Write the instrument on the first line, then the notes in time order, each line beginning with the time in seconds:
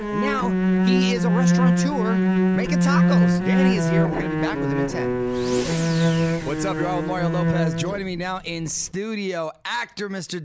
cello
0.00 G#3
0.41 F#3
1.15 F3
1.90 F#3
2.66 F3
3.40 F#3
3.75 E3
4.19 D#3
4.52 C#3
4.90 B2
5.65 E3
6.40 D#3
7.15 E3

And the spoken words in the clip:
And now he is a restaurateur making tacos. Danny is here. We're going to be back with him in 10. What's up? You're on with Mario Lopez. Joining me now in studio, actor Mr.